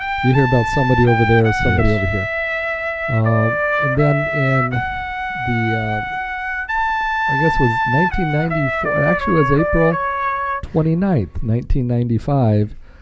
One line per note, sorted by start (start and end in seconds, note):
0.00 0.34 G5
0.34 1.06 A5
1.06 1.42 G5
1.44 1.78 F#5
1.78 3.22 E5
3.24 3.96 D5
3.98 4.70 E5
4.71 6.68 F#5
6.68 8.11 A5
8.11 8.47 F#5
8.49 8.85 E5
8.85 9.20 D5
9.20 9.56 C#5
9.58 9.91 D5
9.91 10.64 C#5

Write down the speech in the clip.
you hear about somebody over there, somebody Yes. over here. Um, and then in the uh, I guess it was 1994. Actually, it was April 29th, 1995.